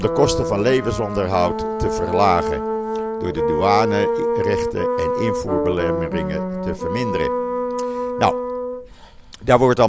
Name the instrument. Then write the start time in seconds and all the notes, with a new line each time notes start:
bassoon
0.00 E3
0.64 G#3
1.30 A3
3.35 A#3
4.74 B3
5.45 D3
5.75 E3
6.10 F#3
6.78 B3